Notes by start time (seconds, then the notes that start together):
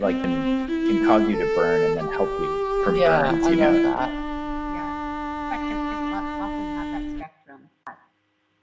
0.02 C4
0.68 E4
1.32 A4
1.99 G4
3.29 E4
3.98 D4